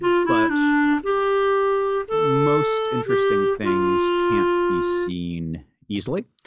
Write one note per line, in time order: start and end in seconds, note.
0.01 0.25 F4
0.25 0.49 E4
0.49 1.00 D4
1.03 2.05 G4
2.08 3.06 A4
3.06 3.57 G4
3.63 5.11 F4